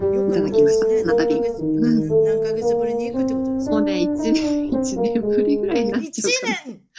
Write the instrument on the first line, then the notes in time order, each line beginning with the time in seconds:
tuba
0.00 G3
0.51 A3
1.07 A#3
1.58 D#3
2.09 A3
2.61 A#3
3.13 C4
3.65 D4
4.18 D#4
4.42 D4
4.72 C4
4.96 A#3
5.21 G#3
5.71 A#3